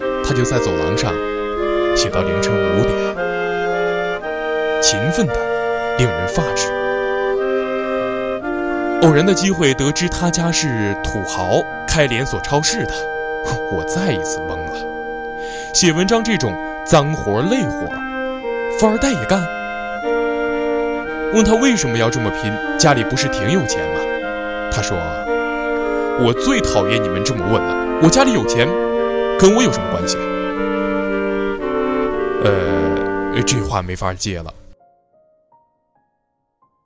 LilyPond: <<
  \new Staff \with { instrumentName = "clarinet" } { \time 4/4 \tempo 4 = 57 c''4. d''8 dis''4 f''4 | g''4 f''4 g''4 dis''4 | f''4 g''2.~ | g''1~ |
g''2 f''2 | g''2. f''4~ | f''4 dis''4 f''8 dis''8 d''4~ | d''8 c''8 ais'4 a'8 g'4. | }
  \new Staff \with { instrumentName = "clarinet" } { \time 4/4 g'4 gis'4 ais'4 c''8 d''8 | dis''4 d''2 c''4 | ais'1~ | ais'1~ |
ais'4 c''2 ais'4~ | ais'2 c''2 | ais'8 gis'8 g'4 f'4. g'8 | a'4. g'8 fis'4 d'4 | }
  \new Staff \with { instrumentName = "viola" } { \time 4/4 dis'4. f'8 g'4 gis'4 | ais'2 g'2 | f'4 dis'2.~ | dis'1~ |
dis'2. d'4 | dis'1 | d'4 dis'4 c'4 ais4 | a8 d'4. c'8 ais4. | }
  \new Staff \with { instrumentName = "bassoon" } { \time 4/4 c'8 ais8 gis4 g4 f4 | dis4 ais4 b4 c'4 | d'4 dis'2. | dis2. dis'4~ |
dis'8 d'8 c'8 ais8 gis4 ais4 | dis4 dis'8 d'8 c'8 ais8 gis4 | ais4 c'4 a4 ais4 | fis4 g4 d4 g,4 | }
>>